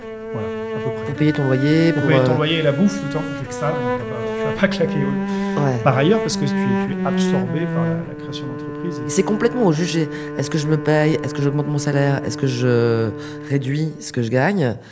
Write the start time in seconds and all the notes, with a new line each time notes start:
0.00 A3
1.15 D4
2.29 C#4
3.45 B3
4.00 A3
4.59 G3
5.73 A3
6.30 G3
6.88 F#3
7.45 E3
8.05 D3